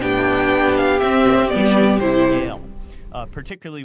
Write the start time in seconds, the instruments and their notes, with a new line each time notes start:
0.00 cello B3, viola D4, violin G4 G5
0.76 violin F5
0.99 cello C4, viola C4, violin E5
1.49 cello G3, viola B3, violin D5
1.99 cello C3, viola E4, violin C5